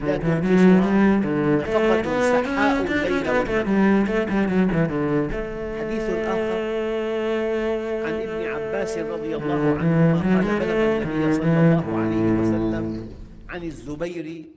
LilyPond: \new Staff \with { instrumentName = "cello" } { \time 4/4 \tempo 4 = 147 d8 e8 fis4 g4 d4 | a4 b4 cis'4 d'8 cis'8 | b8 a8 g4 a8 g8 fis8 e8 | d4 a2.~ |
a1~ | a2. d4 | e4 fis8 gis8 a4 dis4 | e4 a,2. | }